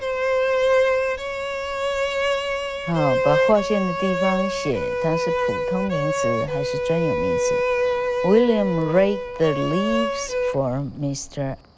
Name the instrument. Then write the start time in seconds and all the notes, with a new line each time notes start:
violin
0.00 C5
1.17 C#5
2.94 C5
3.55 C#5
4.74 B4
5.89 C#5
6.47 B4
9.41 C#5
10.28 B4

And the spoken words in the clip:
好，把划线的地方写它是普通名词还是专有名词。William raked the leaves for Mr.